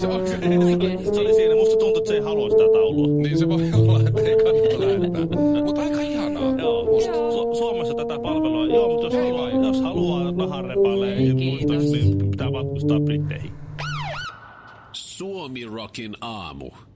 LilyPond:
\new Staff \with { instrumentName = "tuba" } { \time 4/4 \tempo 4 = 145 fis4 f4 fis8 gis8 a4~ | a4 gis4 a4 d4 | e4 a,4 a4. g8 | f8 e16 f16 d'2~ d'8 c'8 |
ais8 a8 ais2. | dis'4 ais4 b4 c'4 | f4 fis4 g4 c4 | d4 g,4 cis4 d4 | }